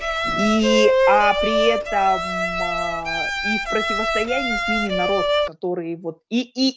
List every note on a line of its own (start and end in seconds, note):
0.00 0.61 E5
0.62 1.20 C5
1.20 1.81 D5
1.85 3.05 E5
3.05 3.65 G5
3.65 4.26 E5
4.27 4.88 F5
4.89 5.48 D5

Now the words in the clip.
и, а при этом э, и в противостоянии с ними народ, который вот, и, и,